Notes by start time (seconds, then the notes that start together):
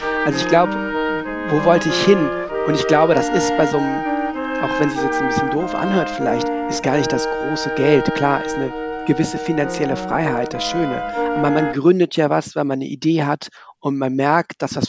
0.00 D#3 D#4 G4 A#4
0.30 F3 G#4
0.62 G3 A#4
0.92 D#3
1.23 G#3 G#4 C5
1.56 G3
1.85 F3 F4 D5
2.47 D#3 G4 A#4 D#5
3.09 A#3 D4 F5
3.71 D#4 G5
4.03 D4
4.33 C4 C5 G#5
4.95 A#3 G4 G5
5.55 G#3 C5 F5
6.18 A#3 D4 A#4
6.79 D#3 D#4 G5
8.67 F#5
9.61 F3
9.88 F#3
10.21 D#3
10.51 G#3 B4 F5
11.12 A#3 D4 A#4
11.43 G#4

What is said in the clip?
Also ich glaube, wo wollte ich hin? Und ich glaube, das ist bei so einem, auch wenn es sich jetzt ein bisschen doof anhört, vielleicht, ist gar nicht das große Geld. Klar, ist eine gewisse finanzielle Freiheit, das Schöne. Aber man gründet ja was, weil man eine Idee hat und man merkt, dass das